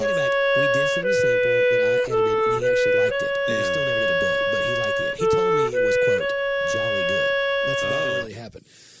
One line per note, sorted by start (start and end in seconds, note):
0.00 1.03 C#5
1.03 2.06 B4
2.09 2.61 A4
2.61 3.10 B4
3.10 5.17 C#5
5.18 5.69 A4
5.72 6.19 B4
6.19 8.26 C#5